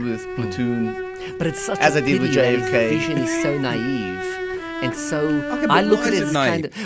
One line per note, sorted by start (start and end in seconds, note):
0.01 1.40 F#4
1.40 2.11 G4
2.11 2.81 F#4
2.81 3.51 E4
3.51 4.57 F#4
4.58 4.93 E4
4.93 6.35 D4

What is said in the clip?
with hmm. Platoon. But it's such As a I did with pity that his vision is so naive. And so Okay, I look at it it as kind naive?